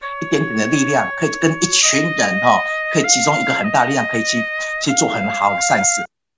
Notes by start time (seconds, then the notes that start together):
0.01 C#5
1.82 D#5
3.03 F5
3.63 D#5
4.87 F5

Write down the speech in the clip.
一点点的力量，可以跟一群人哈，可以集中一个很大力量，可以去去做很好的善事。